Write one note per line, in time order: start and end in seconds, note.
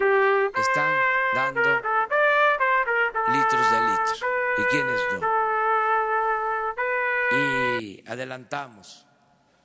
0.00 0.52 G4
0.55 1.55 C5
1.55 1.81 A#4
1.83 2.09 A4
2.10 2.59 D5
2.59 2.85 C5
2.86 3.12 A#4
3.14 4.19 A4
4.21 5.21 B4
5.21 6.77 A4
6.77 7.80 B4